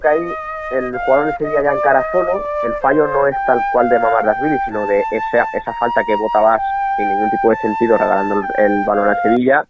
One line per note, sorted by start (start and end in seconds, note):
0.02 0.92 D#5
0.92 1.39 F5
1.41 1.64 D#5
1.64 1.88 D5
1.88 2.33 D#5
2.33 2.80 D5
2.81 3.28 C5
3.30 3.76 G5
3.76 4.23 F5
4.23 4.70 G5
4.70 5.64 A5
5.65 6.56 A#5
6.56 7.49 G5
7.49 8.42 A5
8.42 8.89 G5
8.91 9.37 F5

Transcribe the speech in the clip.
que ahí el jugador de Sevilla ya encara solo, el fallo no es tal cual de Mamardashvili, sino de esa, esa falta que bota Vaz sin ningún tipo de sentido regalando el balón a Sevilla